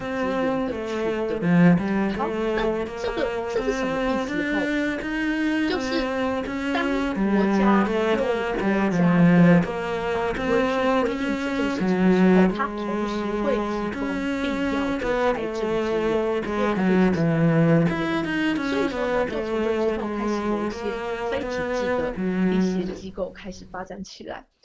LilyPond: \new Staff \with { instrumentName = "cello" } { \time 4/4 \tempo 4 = 84 c'4 a4 f8 g8 a4 | ais4 c'4 d'4 dis'4 | c'4 cis'4 g4 a8 ais8 | g8 f4 ais4 c'4 cis'8~ |
cis'8 fis4 gis2 cis'8~ | cis'4 b8 a4. gis8 fis8 | e4 e'8 dis'8 cis'8 b8 a4 | gis4 ais4 b4 fis4 | }